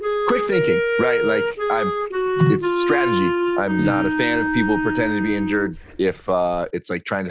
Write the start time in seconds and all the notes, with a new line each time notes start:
0.00 G#4
0.49 A#4
1.57 G#4
2.10 F#4
2.60 F4
3.64 D#4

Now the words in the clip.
Quick thinking, right? Like I'm, it's strategy. I'm Mhm. not a fan of people pretending to be injured if uh, it's like trying to